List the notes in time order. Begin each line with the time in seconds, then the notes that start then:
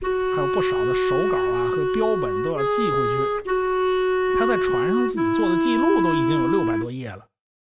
0.02 F#4
2.54 G#4
3.45 F#4
5.14 E4